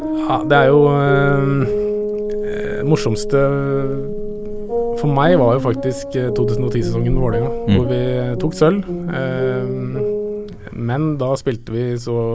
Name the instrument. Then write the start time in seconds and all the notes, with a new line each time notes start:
tuba
0.00 D#4
0.51 A#3
1.05 G3
1.59 G#3
4.68 A#3
5.24 C4
5.74 C#4
6.25 G#3
6.80 F3
7.29 A#3
7.82 C#4
8.34 F#3
8.86 F3
9.35 G3
9.94 G#3